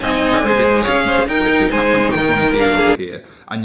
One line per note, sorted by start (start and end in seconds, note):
0.00 0.43 C4
0.00 0.44 D#4
0.00 0.43 D#5
0.00 0.85 G#5
0.43 0.85 G#3
0.43 1.29 G#4
0.43 0.81 C5
0.81 1.27 C#4
0.81 1.02 C#5
0.81 1.27 F5
1.06 1.27 C5
1.27 1.69 D#4
1.27 2.57 D#4
1.27 1.70 A#4
1.27 1.70 G5
1.70 2.13 G#3
1.70 2.12 C5
1.70 2.10 G#5
2.10 2.54 D#3
2.10 2.77 A#4
2.10 2.53 G5
2.54 2.95 A#3
2.54 2.95 D4
2.54 2.95 F5
2.77 2.95 G#4